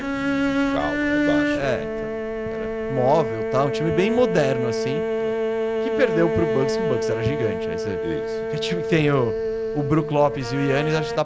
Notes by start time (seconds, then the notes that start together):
0.00 C#4
0.80 D4
1.62 A3
10.40 A#3